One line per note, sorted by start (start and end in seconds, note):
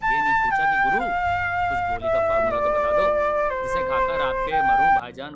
0.01 0.50 A5
0.50 0.99 G5
0.99 1.99 F5
2.01 2.50 E5
2.50 3.49 D5
3.49 4.49 C5
4.50 5.00 G5